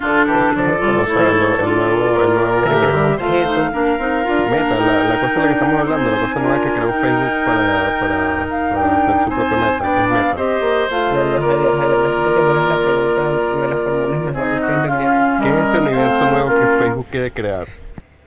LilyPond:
<<
  \new Staff \with { instrumentName = "flute" } { \time 4/4 \tempo 4 = 113 a'4 d''4 cis''4 d''4~ | d''4 e''4 f''2~ | f''4 g''2 gis''4~ | gis''4 g''2. |
f''8 g''4 gis''4 g''8 f''8 dis''8~ | dis''8 f''8 dis''8 d''2~ d''8~ | d''2. dis''4 | f''4 dis''4 f''4 ais'4 | }
  \new Staff \with { instrumentName = "oboe" } { \time 4/4 f'8 g'8 a'2. | ais'2 c''4 ais'4~ | ais'2. c''4 | ais'1~ |
ais'4. c''4 d''4 c''8~ | c''4. ais'2~ ais'8~ | ais'2. gis'8 fis'8 | f'4 ais'4 c''4 f'4 | }
  \new Staff \with { instrumentName = "clarinet" } { \time 4/4 d'4. f'8 e'4 f'4~ | f'4 g'4 f'8 dis'8 d'8 dis'8 | f'8 d'8 dis'2. | f'4 dis'2.~ |
dis'2~ dis'8 d'4 g'8~ | g'8 f'2.~ f'8~ | f'2. dis'4 | cis'2 c'4 cis'4 | }
  \new Staff \with { instrumentName = "bassoon" } { \time 4/4 d8 e8 f8 g8 a4 d4 | ais4 a8 g8 a4 ais8 c'8 | d'8 ais8 dis'4 d'4 c'4 | d'4 dis'2.~ |
dis'8 d'4 c'4 b4 c'8 | ais8 a4 ais2~ ais8~ | ais2. c'4 | cis'4 g4 a4 ais4 | }
>>